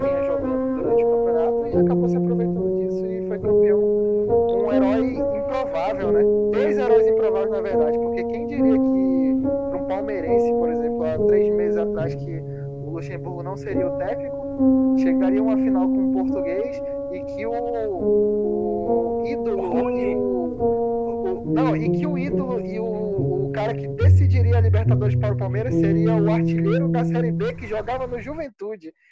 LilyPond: \new Staff \with { instrumentName = "tuba" } { \time 4/4 \tempo 4 = 70 cis'8 c'8 ais4 f4 fis4 | gis4 ais8 c'8 cis'4 gis4 | a4 ais4 c'4 cis'4 | ais4 gis4 cis2 |
cis'4 c'2 cis'4~ | cis'4 gis4 ais4 b4 | ais4 dis8 f8 fis4 cis4 | fis,4 b,4 e2 | }